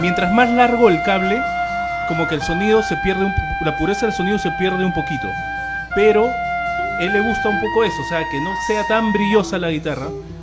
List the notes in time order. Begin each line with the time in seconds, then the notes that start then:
0.00 F5
2.39 G5
5.90 F5
7.06 G5
7.64 A#5